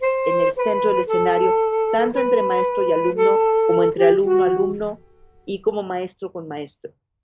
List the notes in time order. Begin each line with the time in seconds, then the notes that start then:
0.00 C5
0.56 B4
1.06 A4
2.13 B4
3.14 A4
3.94 G4
4.23 F#4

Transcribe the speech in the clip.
en el centro del escenario, tanto entre maestro y alumno, como entre alumno, alumno y como maestro con maestro.